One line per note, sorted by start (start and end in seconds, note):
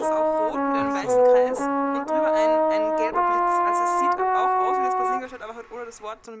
0.00 0.52 D#4
0.52 1.03 C#4
1.03 1.56 B3
1.57 2.06 C#4
2.06 3.11 D#4
3.13 4.18 F4
4.18 5.23 F#4